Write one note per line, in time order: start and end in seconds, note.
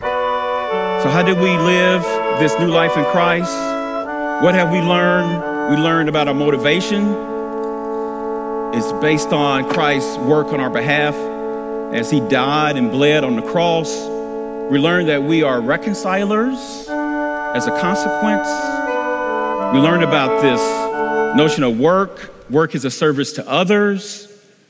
0.01 0.69 B3
0.01 1.36 F#4
0.01 0.67 B4
0.01 2.04 D5
0.67 1.35 F#3
0.67 1.34 A4
1.34 2.02 G#3
1.34 2.69 E4
1.34 1.99 B4
1.99 2.71 A3
1.99 2.66 A4
1.99 2.69 C#5
2.68 3.38 B3
2.68 3.37 F#4
2.68 3.35 B4
2.68 3.36 D5
3.38 4.06 C#4
3.38 4.03 E4
3.38 18.85 A4
3.38 4.05 E5
4.03 6.05 D4
4.03 4.69 D4
4.03 4.72 F#5
4.69 5.37 F#3
4.69 5.39 D5
5.39 6.07 D3
5.39 6.06 F#5
6.06 16.86 A3
6.06 16.86 C#4
6.06 16.85 E5
16.86 20.23 D4
16.86 17.54 D4
16.86 19.56 F#5
17.56 18.23 D3
18.23 18.56 D4
18.56 18.89 C#4
18.85 19.23 B3
18.85 20.19 B4
19.23 19.57 A3
19.57 20.19 G3
19.57 20.90 E5
20.19 20.87 A3
20.19 20.90 C#4
20.19 21.60 A4
20.90 21.57 D3
20.90 21.58 A3
20.90 21.58 F#5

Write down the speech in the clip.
So, how did we live this new life in Christ? What have we learned? We learned about our motivation. It's based on Christ's work on our behalf as he died and bled on the cross. We learned that we are reconcilers as a consequence. We learned about this notion of work. Work is a service to others.